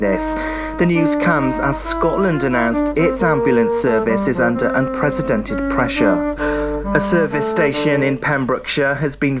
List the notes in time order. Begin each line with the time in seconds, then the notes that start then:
0.00 D#4
0.93 D4
1.36 D#4
1.84 E4
2.30 F4
2.49 E4
2.71 D4
2.98 C4
3.18 A#3
3.83 A3
4.07 G3
4.34 F3
4.52 C4
5.47 C#4
5.94 D4
6.36 D3
6.83 G3
7.29 A3
7.70 D3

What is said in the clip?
this. The news comes as Scotland announced its ambulance service is under unprecedented pressure. A service station in Pembrokeshire has been